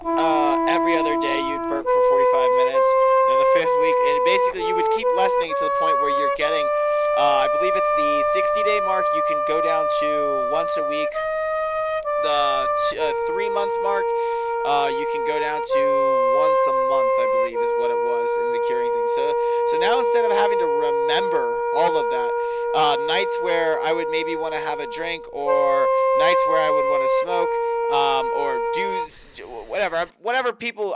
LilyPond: \new Staff \with { instrumentName = "saxophone" } { \time 4/4 \tempo 4 = 66 e'2 b'4 c''4 | b'4 a'8 b'8 cis''4 d''4~ | d''1~ | d''16 dis''4 d''4 ais'4.~ ais'16~ |
ais'4~ ais'16 c''2 ais'8.~ | ais'1~ | ais'1 | c''2 ais'2 | }